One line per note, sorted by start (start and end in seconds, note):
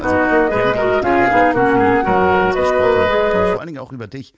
0.00 0.26 B3
0.00 0.47 D#4
0.00 0.50 F#4
0.00 1.02 D#5
0.30 0.50 A#3
0.47 1.01 G#3
0.47 0.73 G#4
0.47 0.75 B4
0.76 1.02 F#4
0.76 1.01 A#4
1.01 1.26 C#4
1.01 1.27 F4
1.01 1.54 G#4
1.01 1.53 F5
1.29 1.52 B3
1.29 1.55 D#4
1.52 2.03 A#3
1.52 2.02 C#4
1.52 1.78 F#4
1.52 2.54 F#5
1.78 2.03 G#4
2.02 2.55 F#3
2.02 3.03 F#4
2.02 2.54 A#4
2.54 2.81 B3
2.54 3.56 B4
2.54 3.56 D#5
2.81 3.06 A#3
3.06 3.32 G#3
3.06 3.57 G#4
3.32 3.57 F#3